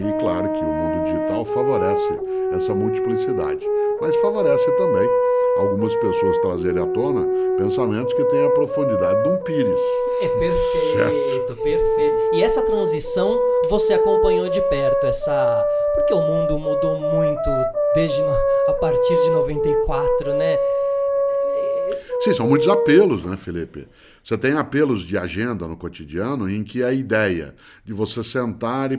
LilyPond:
\new Staff \with { instrumentName = "horn" } { \time 4/4 \tempo 4 = 83 dis'2 gis'4 fis'4~ | fis'4 gis'8 ais'8 b'2 | ais'4 fis'2 b'4 | cis''4 b'2. |
a'2 b'4 a'4 | cis''4 d''2 cis''8 d''8 | e''8 d''8 cis''4 b'4 a'8 b'8 | cis''2~ cis''8 b'8 ais'4 | }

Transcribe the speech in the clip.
E claro que o mundo digital favorece essa multiplicidade, mas favorece também algumas pessoas trazerem à tona pensamentos que têm a profundidade de um pires. É perfeito, certo. perfeito. E essa transição você acompanhou de perto, essa. Porque o mundo mudou muito desde no... a partir de 94, né? Sim, são muitos apelos, né, Felipe? Você tem apelos de agenda no cotidiano em que a ideia de você sentar e,